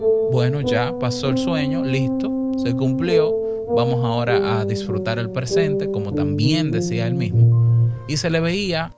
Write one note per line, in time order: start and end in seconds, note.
0.00 0.61 A3
0.63 1.24 B3
1.25 3.06 C4
3.06 3.67 A3
3.67 4.27 A#3
4.27 4.87 G3
4.87 5.47 F#3
5.49 6.10 G3
6.11 6.41 D3
6.41 6.70 D#3
6.70 7.31 F3
7.32 7.92 A#2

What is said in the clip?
bueno, ya pasó el sueño, listo, se cumplió, vamos ahora a disfrutar el presente, como también decía él mismo, y se le veía